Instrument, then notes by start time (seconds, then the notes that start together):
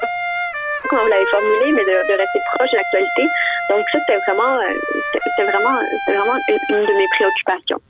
trumpet
0.00 F5
0.53 D5
0.83 C5
1.10 A#4
1.37 C5
1.62 D5
1.91 D#5
2.18 F5
4.63 D5
5.20 F5
5.72 G5
6.83 A5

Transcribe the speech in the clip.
comment vous l'avez formulé, mais de, de, rester proche de l'actualité. Donc ça, c'était vraiment, euh, c'était vraiment, vraiment une de mes préoccupations.